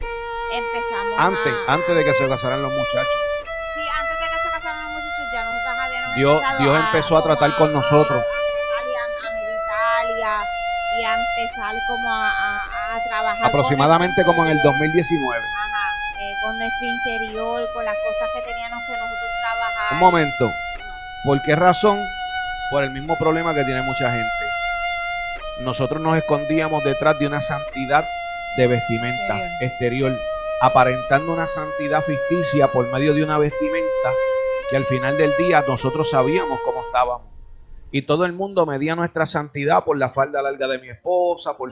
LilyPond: \new Staff \with { instrumentName = "violin" } { \time 4/4 \tempo 4 = 52 ais'4. c''8 d''4 e''4 | f''2 d''2 | e''4 f''4 g''4 f''4 | g''4 gis''4 g''4 dis''4 |
f''2 fis''2 | f''2 dis''2 | f''2 dis''4 cis''4~ | cis''4 c''4 cis''4 ais'4 | }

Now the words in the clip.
empezamos antes, Antes de que se casaran los muchachos sí, antes de que se casaran los muchachos, ya nosotros habíamos Dios, empezado Dios empezó a, tratar con nosotros. A, tratar y a, meditar y a, empezar como a, trabajar. Aproximadamente como en el 2019. Ajá, eh, con nuestro interior, con las cosas que teníamos que nosotros trabajar. Un momento. ¿Por qué razón? Por el mismo problema que tiene mucha gente. Nosotros nos escondíamos detrás de una santidad de vestimenta exterior aparentando una santidad ficticia por medio de una vestimenta que al final del día nosotros sabíamos cómo estábamos. Y todo el mundo medía nuestra santidad por la falda larga de mi esposa, por